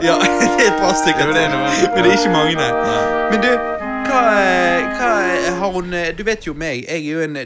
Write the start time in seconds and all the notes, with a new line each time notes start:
0.00 D4 F4 A#4 F5
0.64 D#4 G5
1.27 G#3 C5 F5
1.90 A#3 D4 A#4
2.22 G#4
2.52 D#3 A#3 G4 D#5
3.79 G#3 C4 G#4
5.01 C#3 F4 C#5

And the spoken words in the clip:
Ja, det er et par stykker er til. Men det er ikke mange, nei. Nei. Men du, hva, eh, hva eh, har hun eh, Du vet jo meg, jeg er jo en